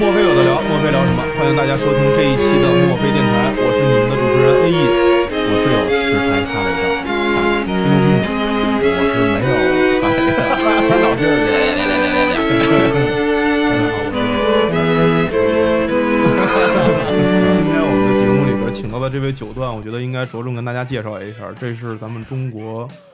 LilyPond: <<
  \new Staff \with { instrumentName = "violin" } { \time 4/4 \tempo 4 = 102 d''4 dis''4 ais'4 c''4 | cis''4 dis''4 c''4 gis'4 | cis''4 dis''4 f''4 fis''4 | f''4 dis''2 e''4 |
fis''4 g''2 fis''4 | g''4 e''4 fis''2 | d''4 e''4 c''4 b'4 | c''4 d''4 b'2 | }
  \new Staff \with { instrumentName = "violin" } { \time 4/4 ais'2. gis'4~ | gis'4 ais'4 gis'4 c''4 | ais'4 gis'2 ais'4 | f'4 ais'4 gis'2 |
b'2 c''4 a'4 | b'4 a'2. | b'4 gis'4 e'2~ | e'4 d'2. | }
  \new Staff \with { instrumentName = "viola" } { \time 4/4 f'4 dis'2. | f'4 dis'2 fis'4 | f'4 dis'4 cis'2~ | cis'2 c'4 cis'4 |
fis'4 e'2 d'4~ | d'4 e'4 d'2 | b8 a8 b4 a4 b4 | a2 g2 | }
  \new Staff \with { instrumentName = "cello" } { \time 4/4 ais8 gis8 g8 f8 dis4 gis4 | g8 f8 g4 gis2 | ais4 c'4 cis'4 ais4 | gis4 fis4 gis4 cis'4 |
dis'4 e'4 a4 d'8 c'8 | b4 cis'4 d'2 | gis4 e4 a4 gis4 | a4 fis4 g2 | }
>>